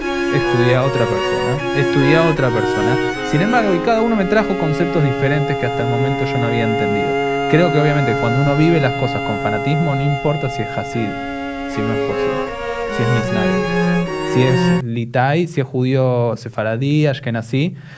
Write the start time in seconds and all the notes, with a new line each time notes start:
0.00 C#4 F4 C#5 G#5
0.42 B3
0.77 A#3 F#4 A#5
1.19 B3
1.58 C#4 F4 G#5
1.99 B4
2.35 D#4 F#4 A#4 F#5
3.14 C4 D#4 G#4
3.90 C#4 F5
5.47 C#3
10.96 C#4
11.71 G#4 C#5
12.09 C4
12.46 A#3 A#4
12.87 G#3 F#5
13.24 F#3 G#4 G#5
13.66 F3
14.06 D#3 F#4 A#5
14.47 F3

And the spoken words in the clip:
estudié a otra persona, estudié a otra persona. Sin embargo, y cada uno me trajo conceptos diferentes que hasta el momento yo no había entendido. Creo que obviamente cuando uno vive las cosas con fanatismo, no importa si es Hasid, si no es Josid, si es Misnaged, si es Litai, si es judío sefaradí, ashkenazí,